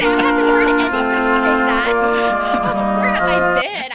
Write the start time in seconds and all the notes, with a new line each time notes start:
0.00 A#3 D4 F4 A#4
0.91 A3 C4 C5
1.82 A#3 D5
2.29 G#3
2.72 G3 D#4 D#5
3.18 F3 F4